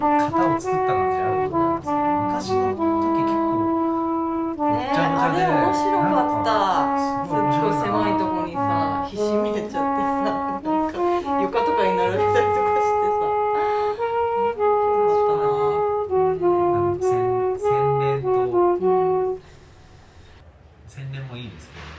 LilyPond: \new Staff \with { instrumentName = "saxophone" } { \time 4/4 \tempo 4 = 99 d'8 e'8 fis'4. e'8 d'4 | fis'8 e'2. d'8 | cis'4 d'2 cis'4 | d'4 dis'4 cis'4 gis4 |
cis'4. dis'8 f'8 cis'8 ais'4 | gis'2. ais'4 | gis'2~ gis'8 fis'8 f'4 | fis'4 gis'4 fis'8 f'8 fis'4 | }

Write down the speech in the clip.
型を作った感じあると思うんですけど昔の時結構ごっねちゃごちゃであれ面白かった。すごい狭いとこにさ、うん。ひしめいちゃってさなんか床とかに並べたりとかしてさ。あれ面白かったな。なんか洗洗練とうんうん洗練もいいですけど。